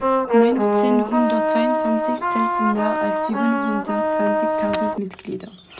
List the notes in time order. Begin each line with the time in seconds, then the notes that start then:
0.00 C4
0.28 A#3
0.56 G#3
1.11 D#4
2.20 F4
2.77 D#4
3.33 C#4
3.86 D#4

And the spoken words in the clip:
1922 zählte mehr als 720.000 Mitglieder.